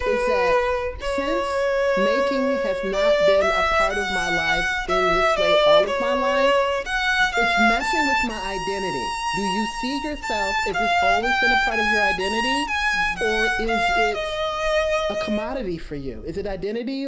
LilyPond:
\new Staff \with { instrumentName = "violin" } { \time 4/4 \tempo 4 = 123 b'2 cis''2~ | cis''2 d''4 e''4 | fis''2 e''4 d''4 | cis''2 fis''4 f''4 |
a''4 ais''2.~ | ais''4 a''4 f''4 g''4 | gis''4 ais''4 gis''4 fis''4 | f''4 dis''2. | }